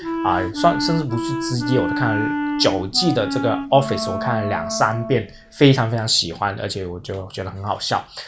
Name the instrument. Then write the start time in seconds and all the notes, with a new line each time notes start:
clarinet
0.00 E4
0.52 D4
1.06 E4
1.56 D4
2.91 B3
3.16 C#4
3.68 A3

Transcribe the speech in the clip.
啊，算甚至不是之一，我都看了 九季的这个 Office，我看了两三遍，非常非常喜欢，而且我就觉得很好笑。